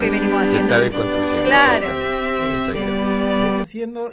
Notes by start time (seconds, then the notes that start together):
0.00 G3 B3 D4 G4
0.91 B3 D4 G4 D5
1.81 C4 E5
2.74 G3 B3 D5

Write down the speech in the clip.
que venimos haciendo. Se está deconstruyendo. Claro. Este, exactamente. deshaciendo